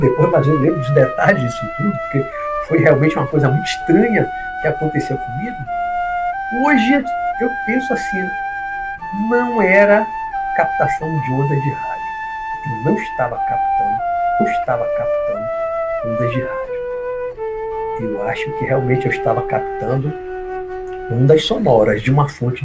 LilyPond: \new Staff \with { instrumentName = "flute" } { \time 4/4 \tempo 4 = 90 b'8 cis''8 dis''4 e''4. d''8 | cis''4 fis''2.~ | fis''8 f''4 g''4 f''8 g''4~ | g''4. a''2 g''8~ |
g''8 a''2.~ a''8 | g''4 f''4 d''4 e''4 | d''8 c''8 b'4 a'4 b'8 a'8 | g'2 fis'2 | }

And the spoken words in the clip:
depois, mas eu lembro dos detalhes disso tudo, porque foi realmente uma coisa muito estranha que aconteceu comigo. Hoje eu penso assim, não era captação de onda de rádio. Eu não estava captando, não estava captando ondas de rádio. Eu acho que realmente eu estava captando ondas sonoras de uma fonte